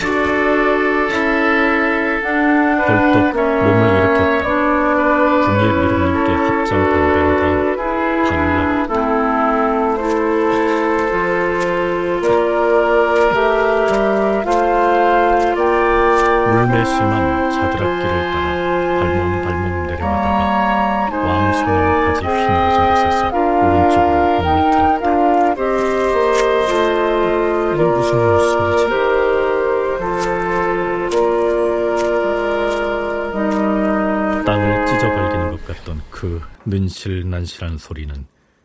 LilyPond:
<<
  \new Staff \with { instrumentName = "flute" } { \time 4/4 \tempo 4 = 54 d''4 e''4 fis''4 e''4 | d''4 cis''4 b'2 | a'4 c''2 d''4 | e''4 f''4 g''2 |
gis''2 ais''4 gis''4 | g''4 f''4 g''8 f''8 dis''4~ | dis''4 d''4 c''2 | d''2 dis''4 c''4 | }
  \new Staff \with { instrumentName = "oboe" } { \time 4/4 a'2~ a'8 b'8 cis''4~ | cis''8 b'4 a'4. gis'4 | e'4 a'2 ais'4~ | ais'4 c''4 d''4 c''4~ |
c''2 cis''4 c''8 d''8 | dis''4 ais'2 c''4~ | c''4 ais'2 a'4 | ais'2. gis'4 | }
  \new Staff \with { instrumentName = "clarinet" } { \time 4/4 fis'4 e'4 d'4 cis'4 | d'4 e'4 fis'4 e'8 d'8 | c'4 e'4 f'2 | g'4 f'2 e'4 |
f'2 ais4 dis'4 | gis'4 f'4 dis'8 f'8 g'4 | f'2 g'4 f'4~ | f'2 dis'2 | }
  \new Staff \with { instrumentName = "bassoon" } { \time 4/4 d'4 cis'4 d'4 ais4 | b4 cis'4 d'4 e'4 | a2 f4 ais4 | a8 g8 a4 ais4 c'4 |
f2 g4 gis8 ais8 | c'4 d'4 dis'8 d'8 c'8 ais8 | a4 ais4 dis4 f4 | ais4 gis4 g4 gis4 | }
>>